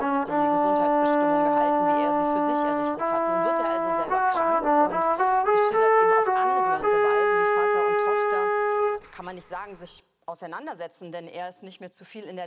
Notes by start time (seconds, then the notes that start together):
0.00 C#4
0.28 D4
2.98 E4
4.09 F#4
4.35 E4
4.62 D4
4.91 E4
5.18 F#4
5.45 G#4
5.72 A4
6.26 F#4
6.82 G#4